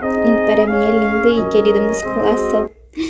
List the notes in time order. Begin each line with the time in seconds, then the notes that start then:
0.00 C4 D#4 G#4 D#5
0.67 C#4 F5
1.34 F#3 A#4 D#5
2.01 G#3 C4 G#4
2.34 F#4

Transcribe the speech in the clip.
indo para a minha linda e querida musculação,